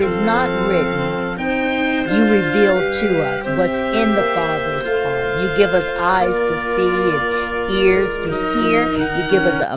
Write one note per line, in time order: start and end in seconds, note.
0.00 1.37 F3
0.00 1.36 C4
0.00 1.38 A4
0.00 1.38 F5
1.36 2.06 C4
1.36 2.05 D#4
1.36 2.73 C5
1.36 2.06 G5
2.06 2.75 D4
2.06 2.75 F4
2.06 3.44 F5
2.73 3.44 G3
2.73 4.81 G4
2.73 3.42 B4
3.42 4.14 C4
3.42 6.18 C5
3.42 4.83 E5
4.16 4.83 A#3
4.83 6.17 A3
4.83 8.28 F4
4.83 6.20 F5
6.17 7.90 A#3
6.17 9.63 A#4
6.17 8.27 D5
7.93 8.28 G#3
8.28 8.58 F#3
8.28 9.29 D#4
8.28 8.98 D#5
8.58 8.93 F3
8.96 9.63 D#3
8.96 9.63 F#5
9.29 9.63 C#4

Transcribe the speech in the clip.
is not written, you reveal to us what's in the Father's heart. You give us eyes to see and ears to hear. You give us a